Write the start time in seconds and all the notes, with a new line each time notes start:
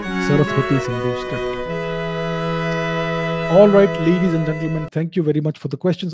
0.00 F#3 C#5 F#5
0.06 C#4
0.44 G#3 F#4 E5
0.64 A#3
0.82 B3 B4
0.89 D#5
1.26 B2
1.65 E3 G#4 E5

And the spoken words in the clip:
Saraswati Sindhu script. All right, ladies and gentlemen, thank you very much for the questions.